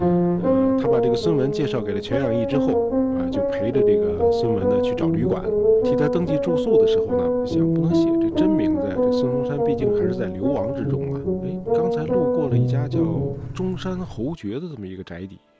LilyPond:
\new Staff \with { instrumentName = "tuba" } { \time 4/4 \tempo 4 = 144 f4 c'4 ais4 gis4~ | gis4 cis'4 c'8 ais8 c'4 | cis'4 gis4 ais4 b4 | e8 fis8 gis8 a8 b4 cis'8 b8 |
a4 b4 e4 e'4 | dis'4 cis'8 b4. ais8 gis8 | fis4 cis'4 cis4 fis4 | ais4 b4 b,4 e8 cis8 | }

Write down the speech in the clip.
呃，他把这个孙文介绍给了全养义之后。啊，就陪着这个孙文呢去找旅馆，替他登记住宿的时候呢，想不能写这真名字呀。这孙中山毕竟还是在流亡之中啊。哎，刚才路过了一家叫中山侯爵的这么一个宅邸，